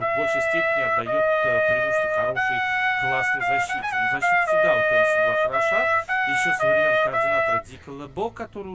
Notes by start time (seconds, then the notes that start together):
0.00 E5
1.06 D#5
2.35 F#5
3.40 F5
3.68 F#5
3.82 G#5
3.91 F#5
4.21 F5
4.46 D#5
5.51 E5
6.07 F#5
6.59 D#5
7.12 E5